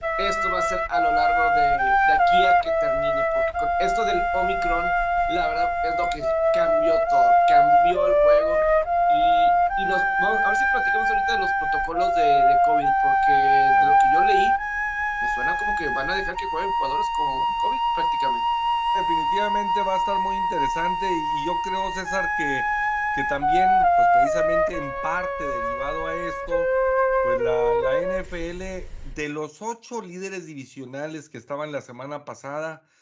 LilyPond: \new Staff \with { instrumentName = "flute" } { \time 4/4 \tempo 4 = 68 e''4 f''4 g''8 f''8 e''4 | f''2. e''4 | f''4 d''8 dis''8 f''4 g''4~ | g''4. f''4 g''4.~ |
g''8 gis''2 ais''4.~ | ais''1~ | ais''4 gis''4. fis''8 f''8 dis''8 | cis''2 c''4 ais'8 c''16 cis''16 | }